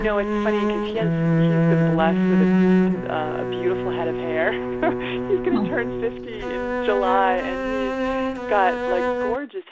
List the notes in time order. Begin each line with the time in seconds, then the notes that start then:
0.00 G#3
1.01 E3
1.98 F#3
2.95 B2
6.41 B3
7.38 C4
8.36 B3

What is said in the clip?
know, it's funny because he has he's been blessed with a uh, a beautiful head of hair. he's going to turn 50 in July, and he's got like gorgeous